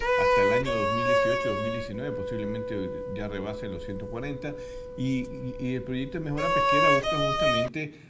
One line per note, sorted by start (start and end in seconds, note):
0.00 0.63 B4
0.64 1.91 C#5
1.91 6.37 B4
6.37 7.01 C#5
7.03 7.67 D#5